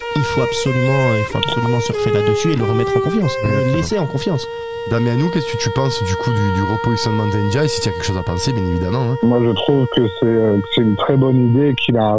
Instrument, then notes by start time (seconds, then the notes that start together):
violin
0.00 A#4
0.65 C5
1.31 A#4
1.92 G#4
2.58 G4
3.21 C5
3.89 A#4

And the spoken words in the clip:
Il faut absolument, il faut absolument surfer là-dessus et le remettre en confiance, le laisser en confiance. Damianou, qu'est-ce que tu penses du coup du, du repositionnement d'Njai Si tu as quelque chose à penser, bien évidemment. hein. Moi, je trouve que c'est euh, que c'est une très bonne idée, qu'il a un